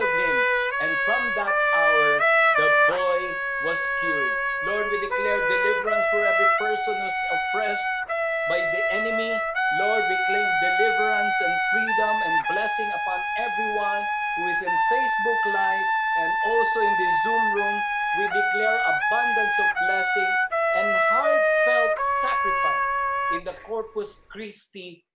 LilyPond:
\new Staff \with { instrumentName = "trumpet" } { \time 4/4 \tempo 4 = 82 b'4 cis''4 d''4 e''8 d''8 | cis''2. b'4 | e''4 fis''2 e''4~ | e''4 fis''2.~ |
fis''16 a''8. gis''2. | a''1 | gis''4 fis''4 gis''4 fis''4 | e''4 dis''4 cis''2 | }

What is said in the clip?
of him. And from that hour, the boy was cured. Lord, we declare deliverance for every person who's oppressed by the enemy. Lord, we claim deliverance and freedom and blessing upon everyone who is in Facebook Live and also in the Zoom room. We declare abundance of blessing and heartfelt sacrifice in the Corpus Christi